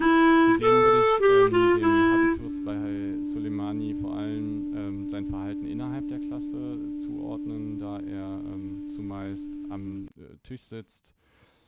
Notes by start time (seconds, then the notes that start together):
0.00 E4
0.60 A4
1.19 G4
1.50 F4
1.79 E4
2.36 D4